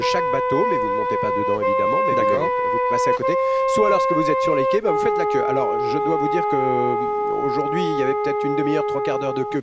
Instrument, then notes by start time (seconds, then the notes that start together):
saxophone
0.00 B4
1.59 C5
2.39 B4
3.20 C5
4.81 G#4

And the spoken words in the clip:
chaque bateau, mais vous ne montez pas dedans évidemment, mais vous, passez à côté. Soit lorsque vous êtes sur les quais, bah, vous faites la queue. Alors, je dois vous dire que euh, aujourd'hui, il y avait peut-être une demi-heure, trois quarts d'heure de queue